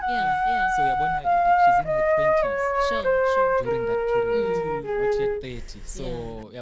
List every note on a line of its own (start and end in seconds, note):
0.00 1.20 F#5
1.23 1.83 F5
1.84 2.42 D#5
2.42 3.02 C#5
3.03 3.63 C5
3.64 4.83 A#4
4.83 5.43 G#4